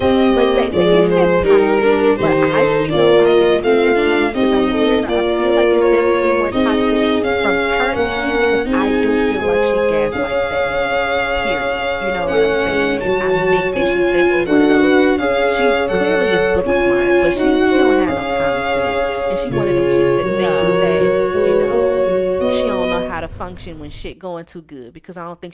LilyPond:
<<
  \new Staff \with { instrumentName = "violin" } { \time 4/4 \tempo 4 = 83 dis''4 d''8 c''8 ais'4 c''4 | d''8 dis''8 f''4 dis''4 d''4 | cis''4 dis''4 f''4 fis''4 | gis''2 f''2~ |
f''4 fis''4 a''4 gis''4 | fis''4 f''4 fis''4 gis''4 | fis''4 f''2 cis''4~ | cis''2. dis''4 | }
  \new Staff \with { instrumentName = "horn" } { \time 4/4 g'4 gis'4 g'8 ais'8 g'8 a'8 | ais'4 f'4 g'8 a'8 ais'4~ | ais'4 gis'2 ais'4 | gis'4 c''4 cis''2~ |
cis''2.~ cis''8. b'16 | a'8 b'8 cis''2.~ | cis''8 c''8 cis''2 gis'4 | ais'4. b'8 cis''4. b'8 | }
  \new Staff \with { instrumentName = "viola" } { \time 4/4 c'8 ais8 gis4 dis'8 d'8 dis'4 | f'4 c'8 d'8 dis'4 f'4~ | f'4 dis'4 cis'2 | dis'4 gis'2.~ |
gis'4 cis'4 fis'4 f'4 | fis'4 gis'4 a'4 f'4 | fis'4 gis'2 f'4 | fis'1 | }
  \new Staff \with { instrumentName = "tuba" } { \time 4/4 c'4 f4 g4 dis4 | ais4 a4 c'4 ais4~ | ais4 c'4 cis'4 ais4 | c'4 gis4 cis'2~ |
cis'4 a8 gis8 fis4 cis'4 | d'4 cis'4 fis4 cis'4 | dis'4 cis'2 cis4 | fis8 f8 fis8 gis8 ais8 fis8 b4 | }
>>